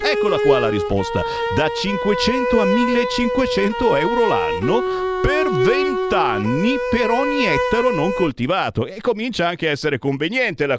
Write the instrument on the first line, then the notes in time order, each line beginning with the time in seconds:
violin
0.00 G#4
0.97 A#4
1.85 B4
3.69 A#4
4.62 F#4
6.44 B4